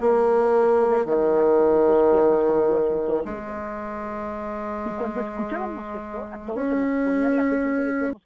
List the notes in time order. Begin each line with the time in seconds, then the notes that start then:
0.00 A#3
1.05 D#3
3.24 G#3
6.55 C#4